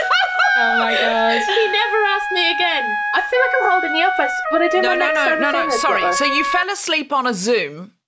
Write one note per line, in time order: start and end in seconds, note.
0.00 1.11 F#5
1.13 3.34 G#5
3.34 4.44 F#5
4.44 5.53 D#5
5.53 6.63 C#5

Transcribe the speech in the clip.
Oh my god. He never asked me again. I feel like I'm holding you up. I, when I do No, my no, next no, round no, of no. Sorry. butler. So you fell asleep on a Zoom.